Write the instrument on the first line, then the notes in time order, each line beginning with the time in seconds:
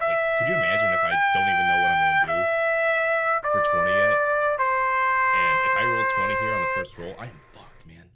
trumpet
0.00 E5
1.10 G5
2.27 E5
3.43 D5
4.58 C5